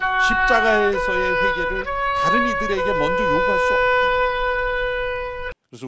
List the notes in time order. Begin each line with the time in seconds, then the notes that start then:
0.00 F#4
0.93 B4
1.85 C#5
2.76 B4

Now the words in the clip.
십자가에서의 회개를 다른 이들에게 먼저 요구할 수 없다는. 그래서